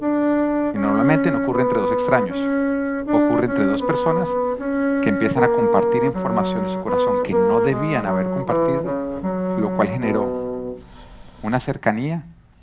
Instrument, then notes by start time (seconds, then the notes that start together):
bassoon
0.00 D4
0.74 C#4
1.50 B3
2.28 C#4
3.06 D4
3.46 C#4
3.79 B3
4.58 C#4
5.35 A#3
6.13 F#3
6.85 B3
7.31 A#3
7.70 G#3
8.04 F#3
8.46 E3
8.83 C#3
9.22 F#3
9.98 B2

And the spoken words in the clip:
Y normalmente no ocurre entre dos extraños, ocurre entre dos personas que empiezan a compartir información de su corazón que no debían haber compartido, lo cual generó una cercanía